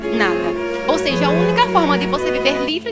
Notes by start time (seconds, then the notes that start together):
0.00 C#4 F4 G#4 C#5
0.29 C4
0.54 A#3 A#4
0.84 F#4
1.08 F3 G#4 B4
1.61 F#3 F#4 A#4
2.13 B3 B4 D#5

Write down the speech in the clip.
nada. Ou seja, a única forma de você viver livre